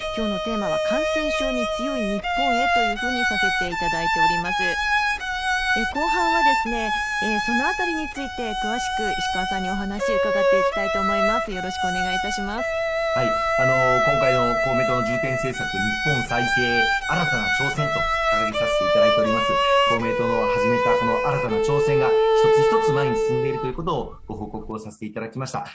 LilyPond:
\new Staff \with { instrumentName = "violin" } { \time 4/4 \tempo 4 = 81 dis''2. f''4 | fis''4 a''4 gis''4 fis''4 | a''4 gis''2 fis''4~ | fis''4. cis''4 e''4 fis''8~ |
fis''4 e''2.~ | e''4 fis''4 g''4 fis''4 | e''4 d''4 cis''4 b'4~ | b'4 a'2. | }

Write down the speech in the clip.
今日のテーマは感染症に強い日本へというふうにさせていただいております。え後半はですね、えー、そのあたりについて詳しく石川さんにお話伺っていきたいと思います。よろしくお願いいたします。はい。あのー、今回の公明党の重点政策、日本再生、新たな挑戦と掲げさせていただいております。公明党の始めたこの新たな挑戦が一つ一つ前に進んでいるということをご報告をさせていただきました。